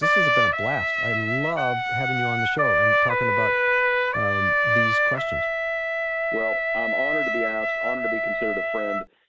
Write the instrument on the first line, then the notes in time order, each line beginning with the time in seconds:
trumpet
0.01 D5
0.52 E5
1.56 F#5
2.58 D5
3.09 B4
4.12 D5
5.17 E5